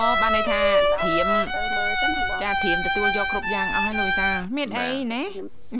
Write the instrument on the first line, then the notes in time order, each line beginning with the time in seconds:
violin
0.00 E5
0.46 D5
0.98 E5
1.46 F#5
2.44 G5
3.42 A5
3.92 G5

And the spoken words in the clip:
បានន័យថាធៀមទៅមើលទៅណាបងចាធៀមទទួលយកគ្រប់យ៉ាងអស់ហើយលោកវិសាមានអីណាខ្ញុំ